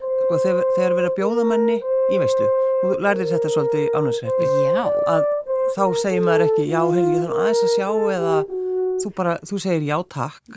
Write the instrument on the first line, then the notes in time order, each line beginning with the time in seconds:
horn
0.00 C5
1.20 A#4
1.81 C5
3.06 A#4
4.24 C5
4.82 D5
5.46 C5
5.77 A#4
6.08 A4
6.67 F4
7.27 A#4
7.86 A4
8.17 G4
8.48 F#4